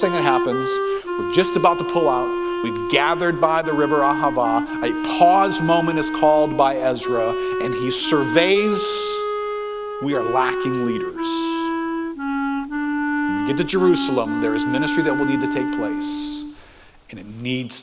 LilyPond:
\new Staff \with { instrumentName = "clarinet" } { \time 4/4 \tempo 4 = 116 f'4 g'4 f'2~ | f'2. dis'4~ | dis'8 d'8 dis'2.~ | dis'4. fis'2 dis'8~ |
dis'8 gis'2. fis'8~ | fis'4. e'2 cis'8~ | cis'8 d'2 cis'4 d'8~ | d'1 | }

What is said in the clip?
thing that happens, we're just about to pull out. We've gathered by the river Ahava. A pause moment is called by Ezra, and he surveys we are lacking leaders. When we get to Jerusalem, there is ministry that will need to take place, and it needs